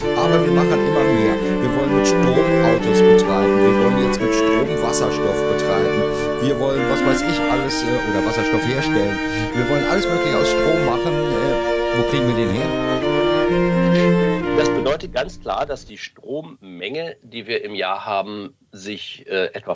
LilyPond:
<<
  \new Staff \with { instrumentName = "violin" } { \time 4/4 \tempo 4 = 129 d''4 c''2. | b'4 c''4 a'4 b'4~ | b'4 cis''4 d''2~ | d''2~ d''8 f''4.~ |
f''8 g''2.~ g''8~ | g''8 f''2. d''8~ | d''2. dis''4 | d''4 c''2 ais'4 | }
  \new Staff \with { instrumentName = "violin" } { \time 4/4 a'1 | g'2 a'4 g'4~ | g'8 fis'8 e'4 fis'2~ | fis'2~ fis'8 f'4 ais'8~ |
ais'1~ | ais'4. c''2 ais'8~ | ais'2.~ ais'8 a'8 | ais'2 a'4 f'4 | }
  \new Staff \with { instrumentName = "viola" } { \time 4/4 f'2 e'4 d'4~ | d'4 e'4 d'2~ | d'4 a2.~ | a2~ a8 ais8 c'8 d'8~ |
d'8 dis'2.~ dis'8~ | dis'8 f'2.~ f'8~ | f'2. dis'4 | f'4. c'8 f'8 dis'8 d'4 | }
  \new Staff \with { instrumentName = "cello" } { \time 4/4 d8 e8 f8 g8 a8 g8 fis8 d8 | g8 f8 e4 fis4 g4~ | g4 a4 d2~ | d2~ d8 d'4 ais8~ |
ais8 dis'2 dis4 dis'8~ | dis'8 d'4 a2 ais8~ | ais2 ais,4 c4 | d8 dis8 f2 ais,4 | }
>>